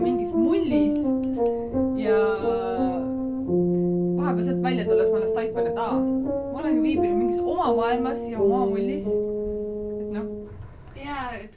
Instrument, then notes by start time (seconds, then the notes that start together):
tuba
0.00 F4
0.31 E4
0.70 D4
1.03 C4
1.36 A#3
1.73 C4
2.04 A3
2.42 A#3
2.76 C4
3.47 F3
4.84 A3
5.54 A#3
5.89 C4
6.25 C#4
6.58 D#4
6.96 F4
7.64 A#3
8.38 G3
9.03 G#3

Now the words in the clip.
mingis mullis ja vahepeal sealt välja tulles ma alles taipan, et aa, ma olengi viibinud mingis oma maailmas ja oma mullis. et noh, ja, et